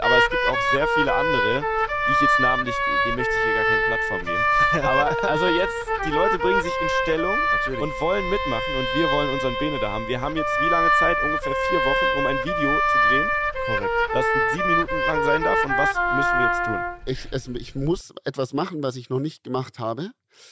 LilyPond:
\new Staff \with { instrumentName = "oboe" } { \time 4/4 \tempo 4 = 113 ais'8 b'8 cis''8 ais'8 b'4 a'8 d''8~ | d''4 cis''4 a'2 | d''4 c''8 ais'4. a'16 g'16 a'8 | ais'8 c''4 d''4 c''4.~ |
c''2.~ c''8 d''8~ | d''4. c''2 d''8~ | d''4. c''8 ais'8 a'4 d''8 | c''8 ais'8 a'8 g'8 f'2 | }